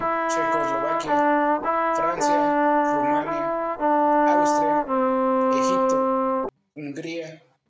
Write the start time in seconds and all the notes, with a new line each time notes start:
0.00 E4
1.07 D4
1.64 E4
2.19 D4
3.25 E4
3.79 D4
4.86 C4